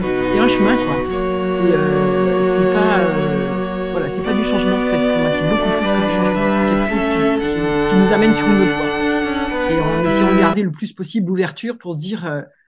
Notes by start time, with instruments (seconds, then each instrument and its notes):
0.00 cello B2, viola D#4, violin F#4 B4
1.08 cello F#3, viola A#3, violin C#5
4.23 viola B3, cello B3, violin D5
5.31 viola D4
5.57 cello A3
5.81 cello G3, violin B4
6.11 cello F#3
6.34 cello G3, violin E5
6.88 cello A3, viola C#4, violin A4
7.39 cello D3, viola D4, violin F#5
9.00 cello D4
9.23 cello C#4
9.50 cello B3, violin B4
9.78 cello A3
10.03 cello G3, viola E4, violin E5